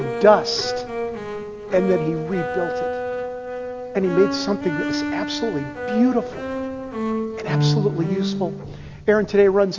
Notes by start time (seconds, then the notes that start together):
0.00 A#3
0.60 B3
0.87 A#3
1.15 G#3
1.74 A#3
2.31 B3
4.05 C#4
4.60 D4
5.75 B3
6.35 C4
6.92 A3
7.47 D3
8.02 G3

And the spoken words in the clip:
dust, and then He rebuilt it. And He made something that is absolutely beautiful and absolutely useful. Aaron today runs